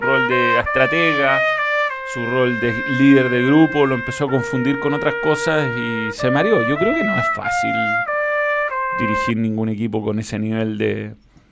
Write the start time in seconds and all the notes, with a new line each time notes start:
0.01 A#4
0.30 C5
0.65 D5
1.27 D#5
1.58 D5
1.89 C5
4.27 A#4
6.18 D5
6.76 E5
7.43 F5
8.06 D5
8.70 C5